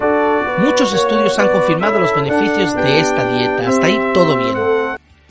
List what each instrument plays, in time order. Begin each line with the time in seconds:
0.00 tuba D4, trombone F#4, horn A4, trumpet D5
0.45 tuba B3, horn B4
0.90 tuba A#3, trumpet C#5, horn C#5
1.37 tuba B3, horn B4, trumpet D5
1.79 tuba C#4, trombone E4, horn A4, trumpet E5
2.27 tuba D4, trombone D4, trumpet F#5
2.75 tuba B3, horn G4, trumpet G5
3.64 trombone C4, tuba C4, trumpet E5
4.54 tuba A3, horn A4, trumpet F#5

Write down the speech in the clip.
Muchos estudios han confirmado los beneficios de esta dieta, hasta ahí todo bien.